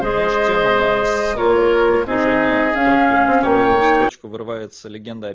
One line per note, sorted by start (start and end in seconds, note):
0.00 1.37 G#3
0.00 1.36 G#4
0.00 1.36 C5
0.00 1.37 D#5
1.36 2.05 A#3
1.36 2.04 F4
1.36 2.05 A#4
1.36 2.05 C#5
2.05 2.73 C4
2.05 2.74 D#4
2.05 3.42 G#4
2.05 2.75 D#5
2.74 3.76 C#4
2.74 3.26 C#4
2.74 3.43 F5
3.27 3.44 C4
3.42 4.09 A#3
3.42 4.09 C#5
3.42 4.09 G5
3.76 4.09 D#4